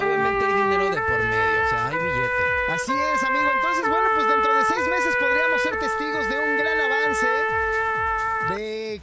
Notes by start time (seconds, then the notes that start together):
0.00 G4
0.95 A4
1.91 B4
2.88 C5
3.83 A4
4.76 B4
5.71 A4